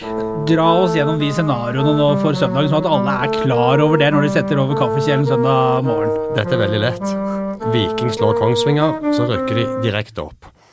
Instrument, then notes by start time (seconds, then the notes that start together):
bassoon
0.01 A2
0.61 A3
1.18 G#3
1.75 A3
2.06 G3
2.32 F#3
2.90 G3
3.19 A3
3.48 A#3
4.09 G3
4.67 A3
5.24 A#3
5.82 D#3
6.43 F3
6.99 G3
7.59 A3
8.16 A#3
8.78 D#4
9.01 D4
9.32 C4